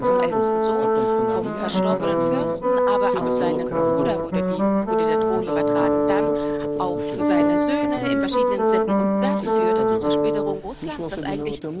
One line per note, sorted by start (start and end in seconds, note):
0.00 0.29 B3
0.29 1.43 A3
1.43 1.71 G#3
1.72 1.99 F#3
1.99 2.56 E3
2.61 3.17 B3
3.17 3.70 B2
3.70 4.27 E3
4.31 4.57 F#3
4.57 4.85 G3
4.85 5.42 A3
5.45 7.17 D3
7.17 8.00 D4
8.00 8.29 C#4
8.31 8.56 B3
8.56 8.85 A3
8.86 9.43 G3
9.44 9.99 A3
9.99 10.57 D3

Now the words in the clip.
zum ältesten Sohn, vom verstorbenen Fürsten, aber auf seinen Bruder wurde, die, wurde der Thron übertragen, dann auf seine Söhne in verschiedenen Sippen. Und das führte zur Zersplitterung Russlands, das eigentlich